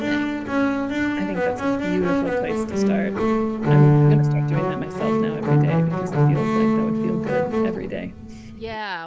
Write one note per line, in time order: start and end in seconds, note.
0.00 0.45 D4
0.47 0.89 C#4
0.89 1.34 D4
1.34 1.57 B3
1.58 1.79 C#4
1.79 2.02 D4
2.03 2.25 C#4
2.25 2.48 B3
2.48 2.70 A3
2.70 3.16 G3
3.18 3.64 A3
3.65 4.54 D3
4.54 4.99 F#3
4.99 5.44 A3
5.46 5.68 D3
5.68 5.91 E3
5.91 6.13 F#3
6.14 6.35 D3
6.35 7.26 A3
7.28 7.50 B3
7.52 7.74 A3